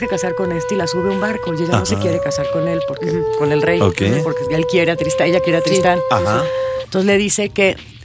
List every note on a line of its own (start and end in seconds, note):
0.00 1.97 B4
1.98 2.96 C#5
2.96 3.95 A4
3.96 4.94 B4
4.94 6.85 C5